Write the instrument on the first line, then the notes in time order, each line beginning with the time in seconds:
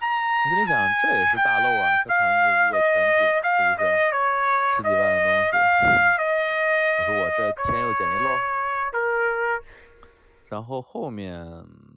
trumpet
0.00 A#5
0.66 G#5
1.36 G5
2.08 F5
2.72 D#5
3.43 F5
3.77 D#5
4.12 C#5
4.83 D#5
5.52 F5
6.18 D#5
7.57 C#5
8.93 A#4